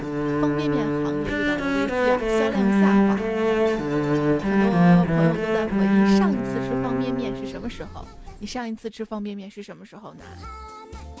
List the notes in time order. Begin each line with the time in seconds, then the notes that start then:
0.00 D3
1.28 D4
1.58 C#4
1.88 B3
2.19 A3
2.54 G3
3.18 A3
3.78 D3
4.42 G3
4.71 F3
5.06 E3
5.35 A3
5.70 G3
6.32 C3